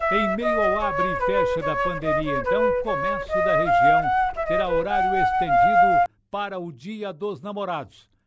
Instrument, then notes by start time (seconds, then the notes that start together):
flute
0.00 E5
0.41 D#5
0.80 C#5
1.19 B4
1.61 C#5
2.03 D#5
2.24 C#5
2.44 B4
2.85 C#5
3.28 D#5
3.65 F5
4.02 F#5
4.36 E5
4.45 D#5
4.66 B4
4.87 F#5
5.46 F5